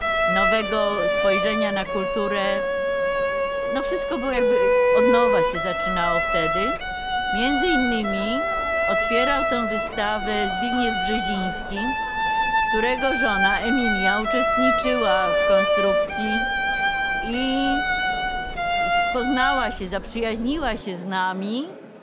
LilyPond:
\new Staff \with { instrumentName = "violin" } { \time 4/4 \tempo 4 = 97 e''4 d''2 cis''4~ | cis''2. b'4~ | b'4 e''2 fis''4~ | fis''4 e''2. |
fis''2. a''4~ | a''4 g''4 fis''4 e''4 | d''2 g''2 | fis''2 f''4 fis''4 | }